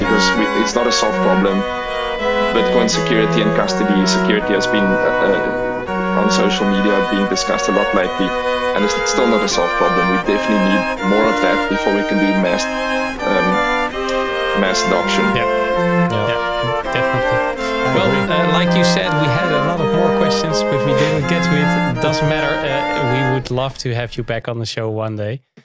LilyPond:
<<
  \new Staff \with { instrumentName = "violin" } { \time 4/4 \tempo 4 = 82 fis''4 cis''4 dis''4 e''8 dis''8 | cis''2 b'2 | cis''4 dis''4 cis''4 dis''4 | f''4 g''4 gis''4 f''4 |
g''4 gis''4 g''8 f''8 dis''4 | f''4 c''4 d''4 c''4 | f''4 c''4 d''4 dis''4 | c''4 f''4 g''4 f''4 | }
  \new Staff \with { instrumentName = "oboe" } { \time 4/4 ais'8 b'8 cis''8 ais'8 b'2~ | b'4 ais'4 fis'2 | ais'4 b'4 cis''4 b'4~ | b'4 d''4 c''4 ais'4~ |
ais'4 c''4 d''4 c''4~ | c''8 ais'8 c''8 a'8 ais'8. a'16 g'4 | c''8 ais'8 a'8 g'8 f'4 dis'4~ | dis'4 gis'4 ais'4. gis'8 | }
  \new Staff \with { instrumentName = "trombone" } { \time 4/4 cis'4 fis'2 b4 | gis'4 fis'8 e'8 dis'2 | fis'1 | gis'4 f'4 dis'4 f'4 |
dis'2 d'4 g'4 | f'2. e'8 d'8 | c'4 f'8 dis'8 d'8 c'8 ais4 | gis8 ais8 c'8 d'8 dis'4 d'4 | }
  \new Staff \with { instrumentName = "cello" } { \time 4/4 fis8 gis8 ais8 fis8 b8 ais8 gis8 fis8 | e4 fis4 b,2 | fis4 b4 ais4 b4 | ais8 gis8 ais4 c'4 d'4 |
dis'4 c'4 b4 c'8 ais8 | a8 g8 a8 f8 ais4 c'8 ais8 | a8 g8 f4 ais8 gis8 g4 | gis4 f4 dis4 ais4 | }
>>